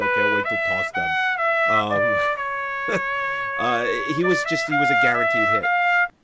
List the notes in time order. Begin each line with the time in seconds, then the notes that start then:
0.00 B4
0.44 E5
0.93 F#5
1.37 E5
1.89 D5
2.36 C#5
4.22 D5
4.45 E5
4.70 F5
5.13 E5
5.62 F5